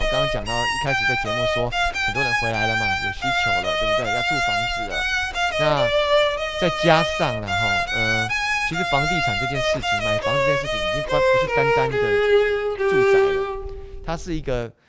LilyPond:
\new Staff \with { instrumentName = "violin" } { \time 4/4 \tempo 4 = 141 dis''4 ais''4 g''4 dis''4 | f''8 g''8 gis''4 g''4. f''8~ | f''8 dis''4 f''2 fis''8~ | fis''8 f''8 dis''8 d''4. dis''4~ |
dis''4. f''4 fis''4 gis''8~ | gis''8 f''2 dis''8 f''8 dis''8 | cis''4 dis''4 c''4 ais'4 | gis'2 g'2 | }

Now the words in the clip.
我刚刚讲到一开始在节目说，很多人回来了嘛，有需求了，对不对？要住房子了。那再加上了哈，呃，其实房地产这件事情，买房子这件事情，已经不不是单单的住宅了。它是一个